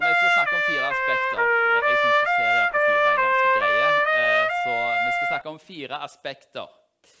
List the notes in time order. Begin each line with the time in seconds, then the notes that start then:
0.00 F5
0.45 D5
0.90 C5
1.37 A#4
1.81 D5
2.25 F5
2.72 D5
3.17 C5
3.60 D5
4.05 D#5
4.49 F5